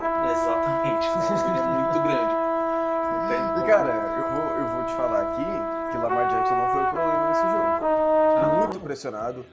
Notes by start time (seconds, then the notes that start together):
0.00 E4
6.08 F#4
6.94 E4
7.81 D#4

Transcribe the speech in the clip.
Exatamente, uma agonia muito grande. E cara, eu vou, eu vou te falar aqui que Lamar Jackson não foi o problema nesse jogo. Ah, muito não, pressionado.